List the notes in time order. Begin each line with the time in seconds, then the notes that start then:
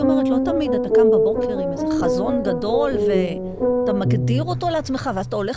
0.00 C4
0.46 C#4
0.65 B3
0.89 A3
1.35 B3
1.54 C#4
1.77 D#4
2.02 B3
2.26 C#4
2.44 B3
2.68 A#3
2.92 G#3
3.11 F#3
3.60 B3
4.03 B2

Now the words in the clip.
אומרת, לא תמיד אתה קם בבוקר עם איזה חזון גדול ואתה מגדיר אותו לעצמך ואז אתה הולך